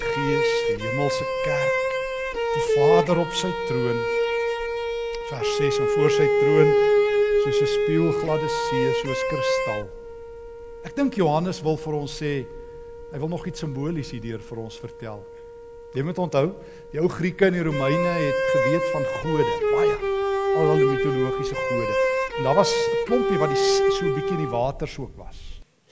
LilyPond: \new Staff \with { instrumentName = "violin" } { \time 4/4 \tempo 4 = 78 ais'4 c''2 ais'8 a'8 | ais'2. gis'4~ | gis'2~ gis'8. ais'4 c''16~ | c''8. ais'2.~ ais'16~ |
ais'1~ | ais'2. c''4~ | c''4 ais'8 gis'8 g'2 | c''4 ais'4 g'2 | }